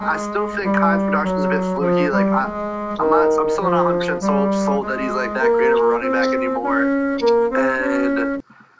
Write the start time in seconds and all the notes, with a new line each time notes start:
0.00 G#3
0.64 G3
1.23 F#3
1.79 F3
2.11 G3
2.41 G#3
2.98 D#3
3.61 F3
4.21 G3
4.81 G#3
5.39 A#3
6.00 C4
6.62 C#4
7.20 A#3
7.50 C4
7.79 C#4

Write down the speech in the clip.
I still think Hyde's production is a bit fluky. Like I, I'm not. I'm still not 100 percent sold sold that he's like that great of a running back anymore. And